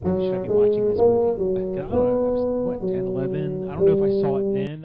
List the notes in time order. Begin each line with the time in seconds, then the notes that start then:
0.04 F#3
0.47 G#3
0.97 A#3
1.38 F#3
1.92 B3
2.80 F#3
3.78 G3